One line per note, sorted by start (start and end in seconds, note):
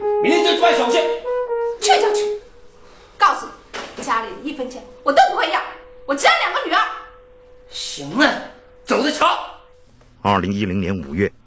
0.00 0.59 G#4
0.59 1.19 A#4
1.23 1.47 B4
1.47 1.77 A#4
1.82 2.40 G#4
2.40 9.90 B4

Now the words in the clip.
明天就去办手续。去就去，告诉你，家里的一分钱我都不会要，我只要两个女儿。行了，走着瞧。二零一零年五月，